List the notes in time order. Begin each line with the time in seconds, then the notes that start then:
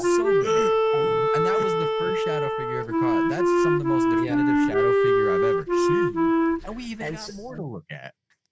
0.00 F4
0.23 G4
0.44 A4
2.88 E4
3.34 F4
3.80 E4
4.27 D4
4.71 G4
5.66 F4
6.12 E4